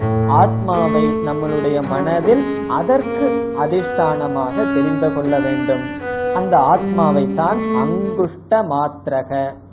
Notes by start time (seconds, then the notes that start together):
0.00 A2
0.75 A3
1.47 G#3
1.86 F#3
2.27 G#3
3.02 A#3
3.76 B3
4.49 C#4
5.27 D4
6.00 B3
6.77 G3
7.50 A3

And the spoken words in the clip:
ஆத்மாவை நம்மளுடைய மனதில் அதற்கு அதிஷ்டானமாக தெரிந்து கொள்ள வேண்டும். அந்த ஆத்மாவை தான் அங்குஷ்ட மாத்திரக.